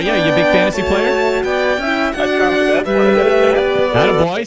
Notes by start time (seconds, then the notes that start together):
0.00 B3 D4 D5 G5
0.71 A3 F#4 C#5 A5
1.44 B3 D5 G5
1.77 C#4 E4 E5
2.12 D4 F#4 D5 F#5
2.84 G3 G4 B4 E5
3.19 A3
3.55 B3 D5
3.91 F#4 A4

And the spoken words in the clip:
you? Are you a big fantasy player? I try my best when I get a chance. Attaboy.